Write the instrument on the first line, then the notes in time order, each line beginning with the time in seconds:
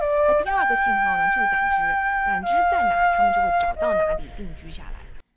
flute
0.00 D5
0.45 G5
2.42 F5
3.75 D#5